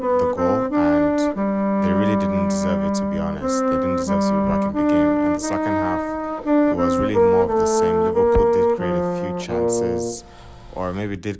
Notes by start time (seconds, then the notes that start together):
0.00 B3
0.36 C4
0.70 D4
1.35 G3
3.40 C4
4.06 G3
4.72 D4
5.41 D#4
6.44 D4
6.76 C4
7.13 A#3
7.46 A3
8.13 A#3
8.77 F3
9.47 A#2